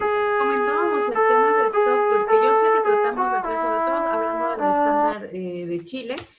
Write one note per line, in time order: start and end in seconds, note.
0.00 1.13 G#4
1.14 1.71 A4
1.73 2.27 G#4
2.27 2.84 A4
2.84 3.12 G#4
3.16 3.43 F#4
3.43 4.58 E4
4.58 5.13 D4